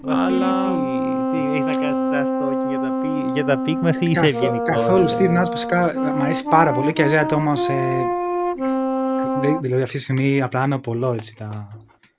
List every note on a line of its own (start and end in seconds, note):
0.00 4.28 C4
4.28 5.88 A#3
5.90 6.42 C4
6.42 6.93 D4
6.93 7.46 D#4
7.50 8.54 F4
8.54 9.61 C4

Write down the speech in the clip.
Αλλά... τι, τι έχεις να κάνεις trash talking για τα, για τα πικ μας ή είσαι ευγενικός. Καθόλου. Ε... Steve Nash βασικά μου αρέσει πάρα πολύ και Αζέα Thomas ε, δηλαδή αυτή τη στιγμή απλά είναι πολλό έτσι τα,